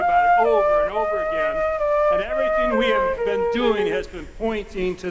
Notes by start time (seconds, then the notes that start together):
0.00 F5
0.44 D5
0.91 D#5
1.79 D5
2.26 D#5
2.71 C5
3.16 A#4
3.59 G#4